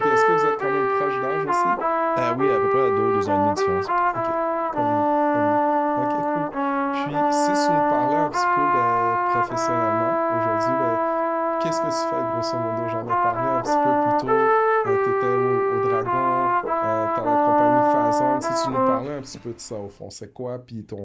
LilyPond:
\new Staff \with { instrumentName = "trombone" } { \time 4/4 \tempo 4 = 101 a'4 g'4. f'8 e'4 | g'4. d'8 g'8 f'8 e'4 | d'2. cis'4 | d'2 f'2 |
e'1~ | e'2 f'8 e'8 d'4 | a'4 g'2 f'4 | e'4 d'2 e'8 c'8 | }